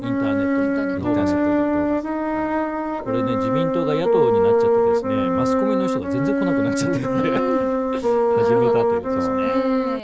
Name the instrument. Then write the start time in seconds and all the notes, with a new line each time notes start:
bassoon
0.00 C#4
1.03 D4
2.02 D#4
3.05 C4
4.03 A#3
5.01 C4
6.00 C#4
7.01 C4
8.02 A#3
9.02 C4